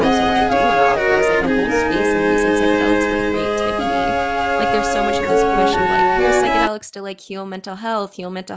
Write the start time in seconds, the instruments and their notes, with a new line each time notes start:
0.00 tuba C4, cello G#4, violin D#5, flute F#5
0.49 tuba C#4, violin C#5, flute F5
0.94 cello F#4, violin A#4, flute D#5
1.21 cello F4
1.41 tuba C4, cello D#4, violin G#4, flute G#5
1.68 tuba A#3, violin A#4
1.90 tuba G#3, violin C5
3.32 cello G#4, flute D#5
3.79 tuba C#4, violin C#5, flute F5
5.25 tuba A3, cello C#4, flute F#5
5.51 tuba G#3
5.71 tuba F#3, cello F#4, flute A5
6.17 tuba B3, violin D5, flute G#5
6.44 tuba C#4, cello E4, violin E5